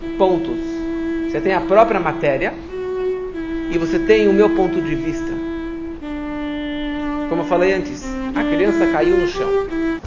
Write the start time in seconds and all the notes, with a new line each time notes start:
0.02 E4
2.68 F#4
3.33 E4
6.00 D4
8.01 C4
8.34 D4
8.64 E4
8.98 F4
9.34 G4
9.70 E4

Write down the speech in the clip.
pontos. Você tem a própria matéria e você tem o meu ponto de vista. Como eu falei antes, a criança caiu no chão.